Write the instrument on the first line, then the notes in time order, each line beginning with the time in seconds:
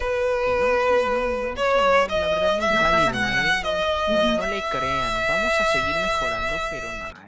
violin
0.00 B4
1.56 C#5
2.09 D#5
2.60 E5
3.13 F#5
3.63 D#5
4.40 E5